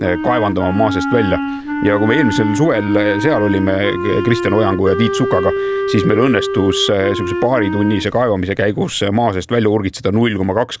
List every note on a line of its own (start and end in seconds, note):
0.00 0.54 D#4
0.55 1.62 C#4
1.64 2.70 D4
2.70 3.77 D#4
3.81 4.82 F4
4.82 6.96 G4
6.99 7.50 F4
7.50 8.03 D#4